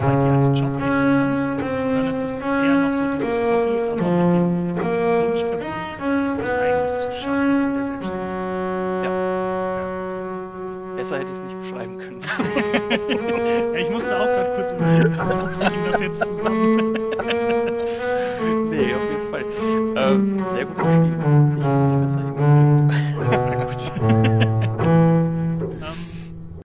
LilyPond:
\new Staff \with { instrumentName = "double bass" } { \time 4/4 \tempo 4 = 75 cis4 cis'4 c'4 cis'4 | ais4 f4 ais4 dis'8 cis'8 | b4 cis'4 fis2~ | fis2.~ fis8 gis8~ |
gis8 ais4 b4 e8 fis8 gis8~ | gis8 a4 ais4 b8 a8 gis8~ | gis8 a8 g8 fis8 e8 d8 cis4 | d4 b,4 a,4 e4 | }